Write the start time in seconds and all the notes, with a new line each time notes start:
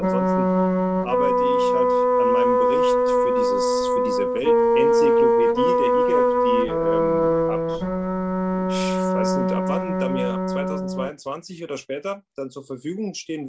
0.00 F#3
1.07 B3
4.43 A#3
5.54 B3
6.67 E3
7.79 F#3